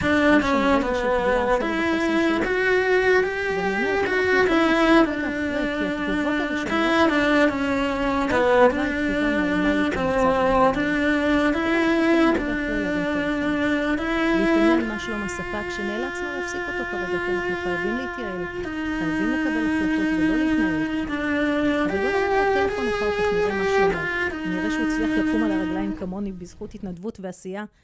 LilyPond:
\new Staff \with { instrumentName = "cello" } { \time 4/4 \tempo 4 = 74 d'8 cis'8 b4 e'4 fis'4 | g'4 fis'8 e'8. d'4.~ d'16~ | d'16 e'8 d'8 cis'4 b8 d'4~ d'16~ | d'16 c'4 d'4 e'4 d'8.~ |
d'4~ d'16 e'4 f'4.~ f'16~ | f'2. dis'4~ | dis'2 d'4 g'4 | gis'4 g'8 f'8 dis'2 | }